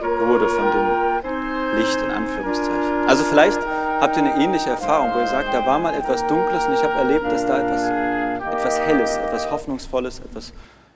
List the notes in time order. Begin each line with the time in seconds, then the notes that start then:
0.00 A#3 F4 A#4 C#5
0.61 G5
1.22 C4 D#4 C5 G#5
2.41 D4 F4 A#4
3.64 D#4 G5
4.79 G#3 C5 F5
5.45 G5
5.69 G#5
5.99 A#4 G5
6.06 A#3
7.21 A#2 D4 F5
7.81 G#4
8.38 A#3 G4 D#5
8.45 D#3